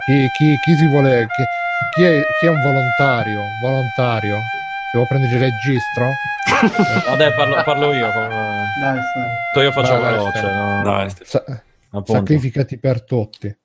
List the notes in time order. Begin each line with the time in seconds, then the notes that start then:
0.00 G5
1.29 F5
1.92 D#5
2.55 F5
3.18 G5
5.74 G#5
6.37 G5
6.72 F5
7.04 D#5
7.65 F5
8.30 G5
8.95 F5
10.24 G5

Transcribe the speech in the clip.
Chi, chi, chi si vuole, chi, è, chi è un volontario? Volontario. Devo prendere il registro? no, dai, parlo, parlo io. Dai, stai. Io faccio vai, veloce. Vai, no? dai, Sa- sacrificati per tutti.